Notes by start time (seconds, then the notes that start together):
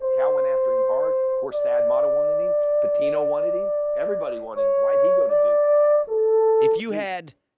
0.00 C5
1.51 D5
4.54 C#5
5.29 D5
6.07 A4